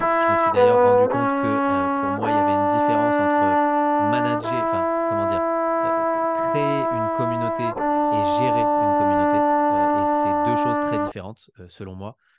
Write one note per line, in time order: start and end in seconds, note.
0.00 0.54 E4
0.54 1.10 B3
1.11 2.22 C#4
2.24 4.42 D4
4.42 7.76 E4
7.78 11.11 D4